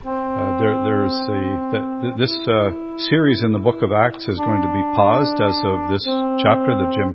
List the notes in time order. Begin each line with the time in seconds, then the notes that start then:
0.02 C4
2.19 E4
4.33 D4
6.03 C4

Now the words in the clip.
Uh, there, there's a, this uh, series in the book of Acts is going to be paused as of this chapter that Jim